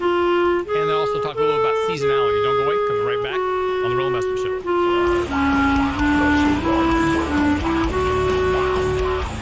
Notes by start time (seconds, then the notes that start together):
0.00 F4
0.65 G#4
1.34 A4
1.98 G#4
3.29 F#4
4.63 F4
5.27 C#4
5.95 D4
6.61 E4
7.26 D4
7.60 E4
7.89 F#4